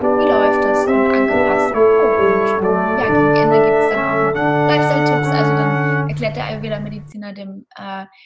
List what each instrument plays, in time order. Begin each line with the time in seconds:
0.00 tuba B3, trombone D4, horn G4, trumpet D5
0.87 tuba C4, trombone C4, trumpet E5
1.27 tuba B3, trombone D4
1.73 tuba A3, trombone E4, horn A4, trumpet C#5
2.17 tuba G3
2.59 tuba F#3, trombone A3, trumpet D5
3.05 tuba D3, trombone D4
3.48 tuba A3, trumpet E5
3.94 trombone C#4
4.34 tuba D3, trombone D4, trumpet F#5
5.24 trombone C#4